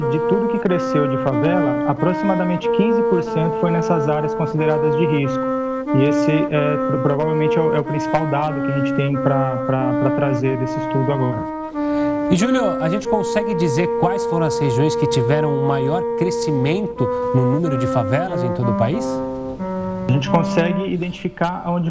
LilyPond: \new Staff \with { instrumentName = "bassoon" } { \time 4/4 \tempo 4 = 92 ais4 c'4 d'4 dis'4 | ais4 a2 ais4 | c'4 d'4 c'4 ais4 | dis'4 cis'4 c'4 d'4 |
dis'2 d'4 c'4 | ais1~ | ais2 b4 c'4 | f8 g8 c4 fis4 g4 | }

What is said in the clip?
de tudo que cresceu de favela, aproximadamente 15% foi nessas áreas consideradas de risco. E esse é, provavelmente é o, é o principal dado que a gente tem para trazer desse estudo agora. E, Júlio, a gente consegue dizer quais foram as regiões que tiveram um maior crescimento no número de favelas em todo o país? A gente consegue identificar onde